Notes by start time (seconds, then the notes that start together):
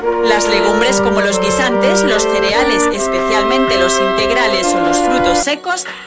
0.00 A#3 F4 A#4 D5
0.41 A3
0.84 G3 G4
1.27 F#3 A4 C5
1.67 G3 G4 A#4
2.10 A3 C5
2.51 A#3 D4 D5
2.93 C4 G4 C5 E5
4.59 D4 F4 F5
5.01 B4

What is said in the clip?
Las legumbres como los guisantes, los cereales, especialmente los integrales o los frutos secos,